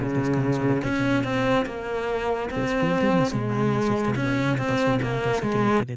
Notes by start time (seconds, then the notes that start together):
0.00 C#3
0.83 C#4
1.23 C4
1.66 A#3
2.50 C4
3.31 G#3
4.16 C#4
4.58 C4
5.02 A#3
5.42 G#3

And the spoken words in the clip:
el descanso de aquella niña. Después de unas semanas estando ahí no pasó nada, así que me quedé